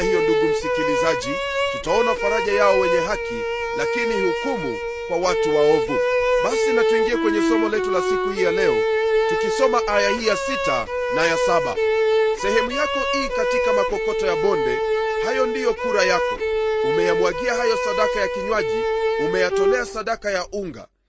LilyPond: \new Staff \with { instrumentName = "violin" } { \time 4/4 \tempo 4 = 97 a'4 b'4 cis''4 b'8 ais'8 | b'4 ais'2.~ | ais'8 a'4 b'4 a'4 e'8~ | e'8 fis'4 a'2~ a'8 |
b'8 cis''4 b'4. a'4 | b'8 cis''4 b'4 a'4.~ | a'4. b'4 a'4. | b'2 a'4. g'8 | }